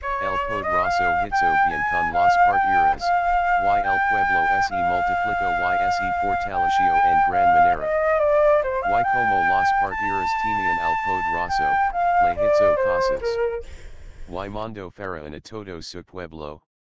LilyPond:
\new Staff \with { instrumentName = "flute" } { \time 4/4 \tempo 4 = 141 cis''4. dis''8 f''4 g''4 | gis''4 f''4 g''4 f''4~ | f''4 g''2 f''4~ | f''2.~ f''16 g''8.~ |
g''4~ g''16 f''4 dis''4 d''8.~ | d''16 c''8 f''8 g''2 a''8.~ | a''2. g''4 | f''4 d''4 c''4 ais'4 | }